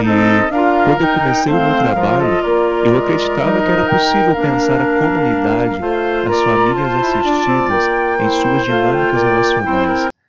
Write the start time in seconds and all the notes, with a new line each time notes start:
0.00 C4 D#4 A4 D#5
0.49 D4 F4 A#4 F5
0.98 D#4 G5
1.46 A3 C4 C5 F5
1.93 F3 F4 A#4
2.18 A4 D#5
2.42 A#3 A#4 D5
2.93 G#3
3.40 G3 D#4 D#5
3.64 F3
3.87 D#3 G5
4.33 A#3 D4 F5
5.79 A3 F4 C5
6.26 A#3 D5 A#5
6.73 F4 C5 A5
7.00 E4
7.24 D4 D5
7.46 C4
7.69 A#3 G5
8.18 E4 C5
8.66 A3 F4 F5
8.92 G5
9.13 A#3 D5
9.61 C4 E4 C5
9.87 A#4